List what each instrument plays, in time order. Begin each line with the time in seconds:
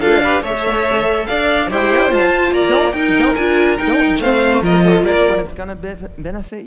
0.00 cello D4, viola F4, violin A4 F5
0.23 viola G4, violin B4
0.41 cello A3, viola A4, violin C#5 E5
1.26 cello D4, violin D5 F5
1.69 cello E4, viola G4, violin C5 G5
2.10 viola F4, cello F4, violin A5
2.51 cello A#3, violin D5 A#5
2.92 cello D#4, viola D#4, violin A#4 G5
3.35 cello D4, viola F4, violin G#5
3.77 viola D#4, cello D#4, violin G5
4.18 cello A3, viola C4, violin C5 F5
4.61 cello F3, viola F4, violin A#4 D#5
4.83 violin A4
5.02 cello A#3, violin A#4 D5